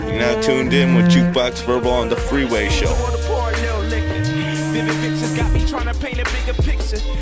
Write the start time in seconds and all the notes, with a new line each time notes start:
0.00 A3
0.67 F3
1.34 A#3
3.79 D#4